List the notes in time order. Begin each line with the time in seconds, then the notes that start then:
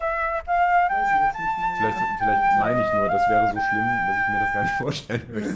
0.00 E5
0.47 F5
0.88 G5
1.33 A5
2.20 G5
2.64 D#5
3.08 F5
3.54 G5